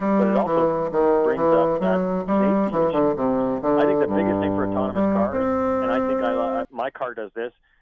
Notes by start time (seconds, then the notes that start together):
0.00 G3
0.44 E3
0.91 D#3
1.35 E3
1.79 F#3
2.27 G3
2.71 E3
2.92 D3
3.16 C3
3.61 D3
4.06 G2
4.94 G3
5.31 C4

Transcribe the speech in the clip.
But it also brings up that safety issue. I think the biggest thing for autonomous cars, and I think I my car does this.